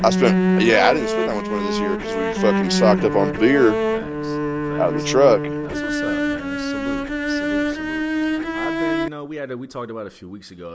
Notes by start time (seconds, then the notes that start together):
0.00 F#3
0.66 B3
0.96 A3
1.32 G#3
2.03 A3
2.36 G3
2.64 F#3
3.00 D3
3.36 A3
4.01 D3
5.72 D4
6.39 C#4
7.08 D4
7.74 D#4
8.42 E4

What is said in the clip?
I spent. Yeah, I didn't spend that much money this year because we fucking stocked up on beer Facts. Facts. out of the truck. That's what's up, man. Salute, salute, salute. I've been, you know, we had a, we talked about it a few weeks ago.